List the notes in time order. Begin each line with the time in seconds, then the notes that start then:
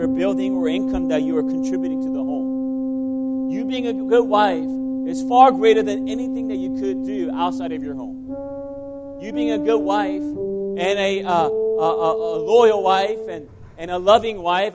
0.00 C4
8.28 C#4
9.30 D4
10.34 G3
11.36 A3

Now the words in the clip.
are building or income that you are contributing to the home. You being a good wife is far greater than anything that you could do outside of your home. You being a good wife and a, uh, a, a, loyal wife and, and a loving wife